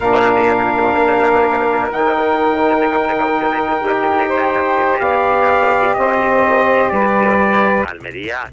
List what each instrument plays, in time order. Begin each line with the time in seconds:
0.00 bassoon A#2, saxophone D4 A#4, trumpet F5
0.95 bassoon A#3
1.89 bassoon D#3, saxophone D#4, trumpet G5
3.80 bassoon D#4, saxophone G4
4.28 saxophone C5
4.99 bassoon B3, saxophone D5, trumpet F5
5.93 bassoon C4, saxophone C5, trumpet D#5
6.88 bassoon G3, saxophone B4, trumpet D5